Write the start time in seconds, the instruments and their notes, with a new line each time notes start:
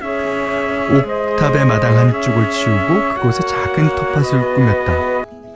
0.00 cello C#4, clarinet G#4, saxophone C#5, trumpet E5
1.04 cello G#3, saxophone C5, trumpet D#5
2.10 cello C#4, saxophone C#5, trumpet E5
3.16 cello A#3, clarinet F#4, trumpet F#5
4.19 cello B3, saxophone B4, trumpet D#5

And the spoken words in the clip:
옥탑의 마당 한쪽을 치우고 그곳에 작은 텃밭을 꾸몄다.